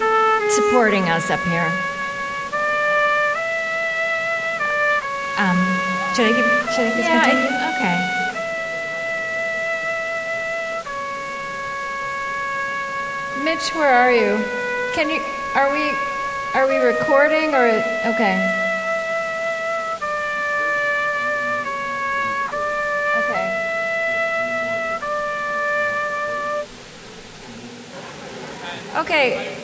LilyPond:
\new Staff \with { instrumentName = "trumpet" } { \time 4/4 \tempo 4 = 72 a'8 gis'8 cis''2 d''4 | e''4. d''8 cis''4. d''8 | e''4 fis''4 e''2~ | e''4 cis''2.~ |
cis''4 b'4 cis''2 | dis''4 e''2. | d''2 cis''4 d''4 | e''2 d''2 | }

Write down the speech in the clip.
supporting us up here? Um, should I keep? Should I keep yeah, Okay. Mitch, where are you? Can you? Are we? Are we recording or okay? Okay. Okay,